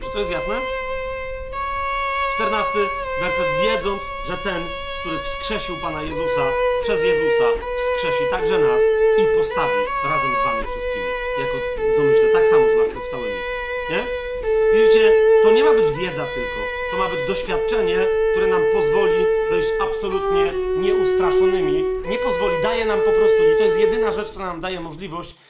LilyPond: \new Staff \with { instrumentName = "viola" } { \time 4/4 \tempo 4 = 79 c''2 cis''2 | c''4 cis''2. | b'4 ais'4 b'4 a'4~ | a'8 b'8 cis''4 b'4. a'8~ |
a'4 b'2 a'4~ | a'4 b'2 a'4~ | a'2~ a'8 g'8 fis'4~ | fis'4 b'4 a'2 | }